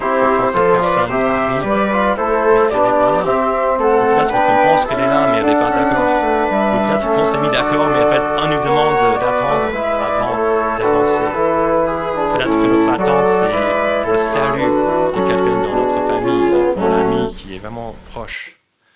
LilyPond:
<<
  \new Staff \with { instrumentName = "flute" } { \time 4/4 \tempo 4 = 111 c''4. d''8 e''4 d''4 | c''4 d''4 e''4 fis''4 | g''4 e''4 fis''2 | e''4. d''2~ d''8 |
fis''4 d''4 e''8 d''8 cis''4 | b'2. a'4 | d''2 cis''4 b'4 | a'4 gis'2 fis'4 | }
  \new Staff \with { instrumentName = "viola" } { \time 4/4 g'4 a'8 b'8 c''4 b'4 | a'4 g'2 a'4 | b'4 a'2 b'4~ | b'4 a'2. |
cis''4 b'2 a'4~ | a'2 gis'4 e'4 | a'4 b'4 a'8 gis'8 fis'4~ | fis'2 f'4 cis'4 | }
  \new Staff \with { instrumentName = "trombone" } { \time 4/4 e'4 f'4 g'4. f'8 | e'4 d'4 c'2 | d'4 e'4 d'2~ | d'4 cis'4 fis'2~ |
fis'2 e'2 | fis'4 e'4. d'8 cis'4 | fis'4 e'2 d'4 | cis'4 d'4 cis'8 b8 a4 | }
  \new Staff \with { instrumentName = "bassoon" } { \time 4/4 c'4 f4 c4 g4 | a4 b4 c'4 a4 | b4 cis'4 d'8 cis'8 b8 a8 | g4 a4 d2 |
ais4 b8 a8 gis4 a4 | d4 e2 a,4 | fis4 gis4 a4 d8 e8 | fis4 b,4 cis4 fis4 | }
>>